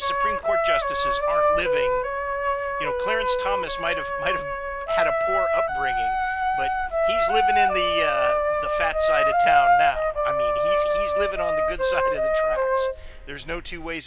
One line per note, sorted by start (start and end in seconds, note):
0.00 0.41 C#5
0.43 0.81 E5
0.81 1.21 C#5
1.21 1.61 D5
1.64 2.03 B4
2.03 2.83 C#5
2.83 3.64 B4
3.66 4.86 C#5
4.86 5.67 E5
5.67 6.89 F#5
6.90 7.29 E5
7.29 7.69 F#5
7.69 8.90 D5
8.92 9.31 D#5
9.31 9.92 F5
9.92 10.13 D#5
10.14 11.33 D5
11.33 11.74 D#5
11.78 12.15 C5
12.15 12.55 D#5
12.55 12.96 C5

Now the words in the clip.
Supreme Court justices aren't living. You know, Clarence Thomas might have might have had a poor upbringing, but he's living in the uh, the fat side of town now. I mean, he's he's living on the good side of the tracks. There's no two ways